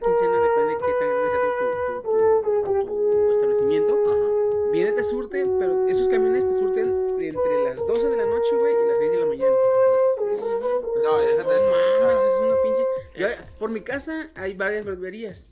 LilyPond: \new Staff \with { instrumentName = "horn" } { \time 4/4 \tempo 4 = 147 ais'2 b'2~ | b'4 a'4 gis'8 g'8 gis'4~ | gis'1~ | gis'4 fis'2.~ |
fis'2 b'4 ais'4~ | ais'2. c''4~ | c''4 gis'8 ais'8 b'8 ais'4. | c''1 | }